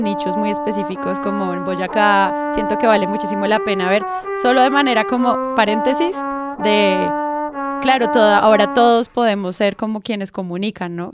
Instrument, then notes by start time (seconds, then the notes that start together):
trombone
0.00 D4
0.94 C#4
1.91 D4
3.53 G4
3.99 F#4
4.23 G4
5.16 C4
5.66 D4
6.11 C#4
6.60 D4
7.52 C#4
7.99 D4
8.46 C#4